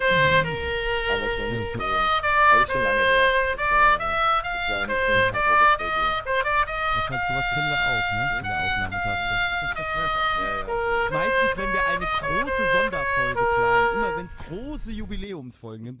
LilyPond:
\new Staff \with { instrumentName = "oboe" } { \time 4/4 \tempo 4 = 135 c''4 ais'2. | dis''4 d''4 c''2 | d''4 e''4 f''4 c''4 | d''4 dis''4 c''8 d''8 dis''4 |
f''2. fis''4 | f''2 dis''2 | ais'4 c''4 cis''4 dis''8 cis''8 | c''4 cis''4 ais'2 | }